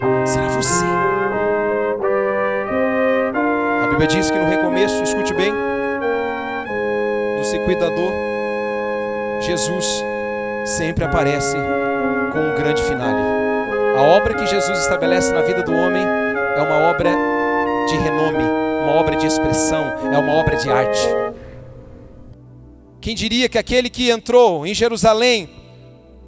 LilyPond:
<<
  \new Staff \with { instrumentName = "trumpet" } { \time 4/4 \tempo 4 = 90 c''2. d''4 | dis''4 f''4 g''4 gis''4~ | gis''4 g''4 gis''2~ | gis''1~ |
gis''8 f''2 fis''4 gis''8~ | gis''4. f''4 fis''4 gis''8~ | gis''8 f''4 a''4 ais''8 gis''8 g''8~ | g''2 gis''4 dis''4 | }
  \new Staff \with { instrumentName = "horn" } { \time 4/4 g'4 gis'4. c''8 b'4 | c''4 ais'2 gis'4~ | gis'4 ais'4 c''2~ | c''1~ |
c''8 gis'2 ais'4 gis'8~ | gis'8 c''4 cis''2 dis''8~ | dis''8 cis''4 ais'2~ ais'8~ | ais'2 gis'8 ais'8 c''4 | }
  \new Staff \with { instrumentName = "trombone" } { \time 4/4 dis'4 f'4 dis'4 g'4~ | g'4 f'4 dis'2 | cis'2 dis'2~ | dis'1~ |
dis'8 cis'2. dis'8~ | dis'8 gis'2 ais'4 gis'8~ | gis'4. f'2 dis'8~ | dis'2. gis'4 | }
  \new Staff \with { instrumentName = "tuba" } { \time 4/4 c4 f8 g8 gis4 g4 | c'4 d'4 dis'4 c'4 | cis'4 ais4 gis2~ | gis1~ |
gis8 cis4 cis'8 c'8 ais4 c'8~ | c'8 gis4 cis'4 c'8 ais8 c'8~ | c'8 cis'4 d'2 dis'8~ | dis'4. cis'8 c'8 ais8 gis8 ais8 | }
>>